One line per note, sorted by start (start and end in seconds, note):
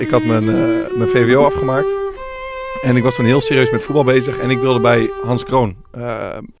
0.00 0.42 D#4
0.42 0.85 E4
0.86 1.27 F#4
1.27 2.13 G4
2.16 2.99 C5
2.99 3.41 B4
3.41 3.83 A4
3.86 5.57 G4